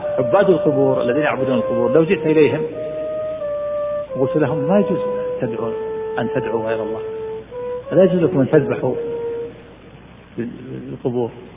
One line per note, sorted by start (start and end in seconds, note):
0.00 1.35 D5
1.35 2.02 C5
2.02 2.70 A#4
2.71 3.39 D#5
3.39 4.07 D5
4.08 4.42 C5
4.42 5.42 B4
5.42 7.47 A4
7.50 7.83 B4
7.83 8.17 C#5
8.19 8.50 F#4
8.50 8.84 G#4
8.86 9.54 A#4